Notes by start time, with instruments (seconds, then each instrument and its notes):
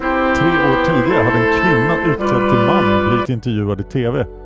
0.00 bassoon C4, clarinet E4, oboe G4, flute C5
0.55 bassoon B3
1.08 bassoon A3, oboe A4
2.17 bassoon G3, clarinet F4, oboe B4, flute D5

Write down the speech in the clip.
Tre år tidigare hade en kvinna utklädd till man blivit intervjuad i TV